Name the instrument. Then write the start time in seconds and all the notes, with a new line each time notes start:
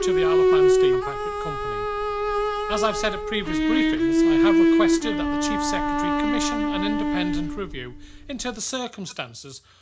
viola
0.00 F#4
1.01 G#4
3.46 D#4
3.98 E4
5.00 D4